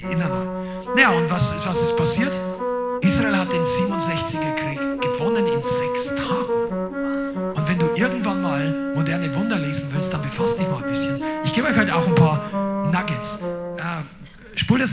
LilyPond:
\new Staff \with { instrumentName = "bassoon" } { \time 4/4 \tempo 4 = 139 fis2 b8 ais8 gis4 | ais4 fis4 b4 cis'4 | b4 e'4 dis'4 cis'8 b8 | ais4 b4 cis'8 b8 ais8 fis8 |
cis'4 fis8 gis8 ais8 fis8 cis'4~ | cis'2. fis8 gis8 | ais8 fis8 cis'4 dis'4 cis'8 b8 | ais8 gis8 g4 gis4 f4 | }